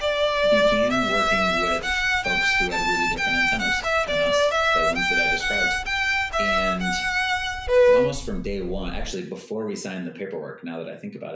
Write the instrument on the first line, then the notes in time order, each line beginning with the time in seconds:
violin
0.00 D5
0.90 E5
1.82 F#5
2.24 G5
2.71 A5
3.17 G5
3.59 F#5
3.83 E5
4.07 D5
4.51 E5
4.95 G5
5.40 F#5
5.85 G5
6.32 E5
6.80 F#5
7.67 B4